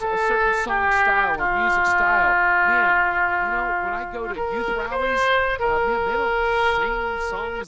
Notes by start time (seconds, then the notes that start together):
0.00 A4
0.68 G4
1.38 F4
4.35 A#4
4.91 C5
5.59 A#4